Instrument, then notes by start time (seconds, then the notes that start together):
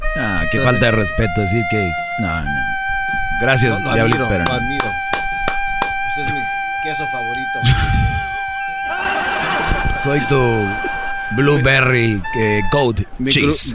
trumpet
0.01 D#5
1.21 F5
2.44 G5
12.23 A5